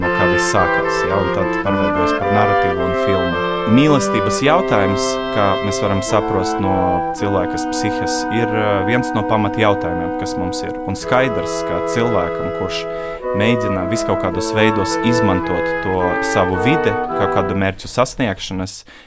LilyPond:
<<
  \new Staff \with { instrumentName = "flute" } { \time 4/4 \tempo 4 = 109 c''2. d''4 | f''4 e''4 d''2 | e''2.~ e''16 fis''8. | g''4 fis''2.~ |
fis''1 | e''1 | dis''4 e''4 cis''4 b'4~ | b'4 a'2 g'4 | }
  \new Staff \with { instrumentName = "oboe" } { \time 4/4 a'4 g'8 a'8 ais'8 a'8 b'8 c''8 | d''4 c''2 b'4 | c''1 | b'1~ |
b'1~ | b'1~ | b'2~ b'8 a'4. | gis'4 g'4 fis'4 e'4 | }
  \new Staff \with { instrumentName = "clarinet" } { \time 4/4 f'4 g'4. e'8 d'4 | g'2 a'4 g'4~ | g'2. e'4~ | e'4 dis'2.~ |
dis'1 | gis'1 | fis'4 e'2.~ | e'2 b2 | }
  \new Staff \with { instrumentName = "bassoon" } { \time 4/4 f4 e4 f4 g8 a8 | b4 c'4 f4 g4 | c2. a4 | e4 b2.~ |
b1 | e1 | b4 gis4 a4 e4~ | e4 cis4 dis4 e4 | }
>>